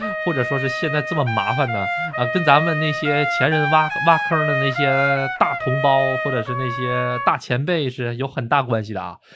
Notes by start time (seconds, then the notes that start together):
0.00 D#5
1.26 G5
1.68 F5
2.12 D#5
3.04 F5
3.50 G5
3.90 G#5
4.31 D#5
4.74 F5
5.16 F#5
5.40 F5
5.59 D#5
6.46 C#5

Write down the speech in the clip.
或者说是现在这么麻烦呢？啊，跟咱们那些前人挖挖坑的那些大同胞，或者是那些大前辈是有很大关系的啊。